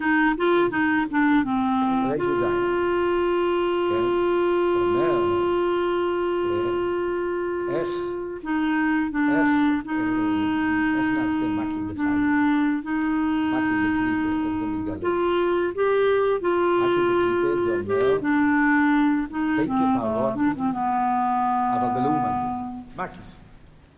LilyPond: \new Staff \with { instrumentName = "clarinet" } { \time 4/4 \tempo 4 = 84 dis'8 f'8 dis'8 d'8 c'4 f'4~ | f'1~ | f'2.~ f'8. dis'16~ | dis'8. d'4 dis'2~ dis'16~ |
dis'8. d'4~ d'16 dis'2~ | dis'4 f'4 g'4 f'4~ | f'4 g'8 d'4. dis'8 c'8 | a8 d'16 c'16 b2. | }